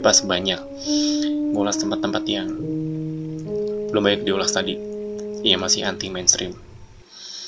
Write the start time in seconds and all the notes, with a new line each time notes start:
0.00 C#4
0.84 D4
1.69 D#4
2.59 D#3
3.45 G#3